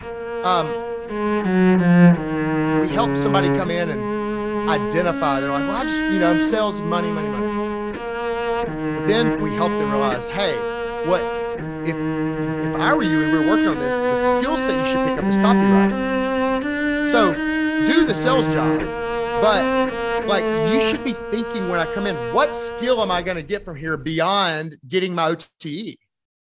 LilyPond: \new Staff \with { instrumentName = "cello" } { \time 4/4 \tempo 4 = 83 ais4. gis8 fis8 f8 dis4 | cis4 gis2 cis'4 | dis'4 gis2 ais4 | dis4 gis4 ais2 |
dis2 dis'4 b4 | c'4 g4 c'4 d'4 | dis'4 dis4 ais4 c'8 ais8 | a4 ais2. | }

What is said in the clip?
Um, we help somebody come in and identify. They're like, well, I just, you know, I'm sales, money, money, money. But then we help them realize, hey, what if if I were you and we were working on this, the skill set you should pick up is copywriting. So do the sales job, but like you should be thinking when I come in, what skill am I going to get from here beyond getting my OTE?